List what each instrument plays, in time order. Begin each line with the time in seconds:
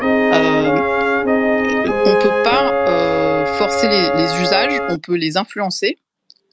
0.00 tuba C4, trombone D#4, horn G#4, trumpet D#5
0.63 tuba C#4, trombone C#4, trumpet F5
1.23 tuba C4, trombone D#4, trumpet D#5
1.86 tuba G#3, trombone G#4, horn C5, trumpet G#5
2.48 tuba C#4, horn C#5, trumpet F5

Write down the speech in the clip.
on peut pas euh, forcer les, usages, on peut les influencer.